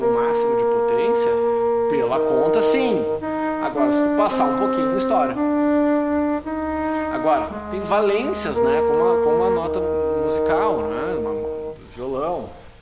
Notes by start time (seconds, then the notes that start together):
0.00 A#3
2.11 D#3
3.20 D#4
3.74 D4
4.28 C4
5.34 D4
6.44 D#4
7.50 G#3
8.53 A#3
9.61 D#3